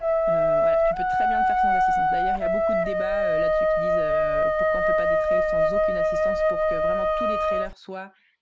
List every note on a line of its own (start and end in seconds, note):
0.00 0.92 E5
0.92 2.37 F#5
2.39 2.84 E5
2.84 7.68 D#5